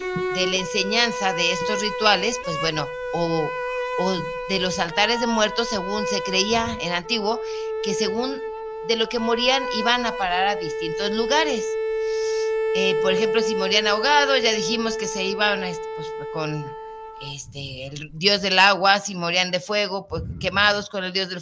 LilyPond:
\new Staff \with { instrumentName = "violin" } { \time 4/4 \tempo 4 = 111 fis'4 b'2.~ | b'8 cis''8 b'2.~ | b'4 ais'4 b'2~ | b'4 a'2.~ |
a'4 b'2 a'4~ | a'1~ | a'1~ | a'1 | }